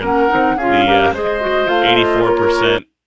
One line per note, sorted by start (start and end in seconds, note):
0.00 0.28 A#3
0.00 0.28 C#4
0.00 0.56 A#4
0.00 0.58 F#5
0.28 0.56 C4
0.28 0.56 D#4
0.56 1.11 C#4
0.56 0.86 F4
0.56 0.84 G#4
0.56 1.13 F5
0.86 1.14 G4
0.86 1.13 A#4
1.11 1.67 G#3
1.11 1.41 G#4
1.11 2.24 C5
1.11 1.68 D#5
1.41 1.66 F#4
1.66 2.23 A3
1.66 2.77 F4
1.66 1.95 F5
1.96 2.23 D#5
2.24 2.78 A#3
2.24 2.78 A#4
2.24 2.78 C#5